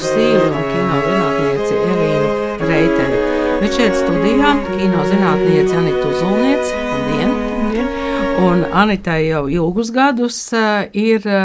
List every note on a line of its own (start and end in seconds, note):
0.00 0.53 D#3
0.00 0.52 F#4
0.00 0.51 C5
0.00 0.52 D#5
0.51 1.03 C#3
0.51 2.59 G#4
0.51 1.54 C#5
0.51 1.55 E5
1.03 1.54 C#4
1.55 2.59 G#3
1.55 2.57 C5
1.55 2.59 D#5
2.57 3.11 C#4
2.57 3.09 E4
2.57 3.61 G#4
2.57 5.66 C#5
3.09 3.63 B3
3.09 3.61 D#4
3.62 4.13 A#3
3.62 4.65 C#4
3.62 4.13 F#4
4.13 4.65 G#3
4.13 4.63 G#4
4.63 5.70 F#3
4.63 6.72 F#4
4.63 5.66 A#4
5.66 6.71 B3
5.66 7.75 B4
5.66 7.72 D#5
6.71 7.75 G#3
6.71 7.76 B3
7.76 8.80 A#3
7.76 8.79 C#4
7.76 8.79 A#4
7.76 8.80 C#5